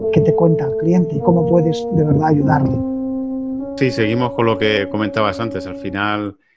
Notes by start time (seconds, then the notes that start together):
0.00 A3
1.19 A#3
2.39 C4
3.58 C#4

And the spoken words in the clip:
qué te cuenta el cliente y cómo puedes de verdad ayudarle. Sí, seguimos con lo que comentabas antes. Al final,